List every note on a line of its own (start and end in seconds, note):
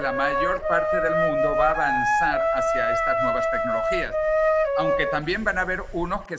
0.00 0.58 C#5
0.61 1.73 D#5
1.73 2.31 G#5
2.31 4.06 E5
4.09 4.64 D#5
4.64 5.22 C#5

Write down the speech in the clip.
la mayor parte del mundo va a avanzar hacia estas nuevas tecnologías, aunque también van a haber unos que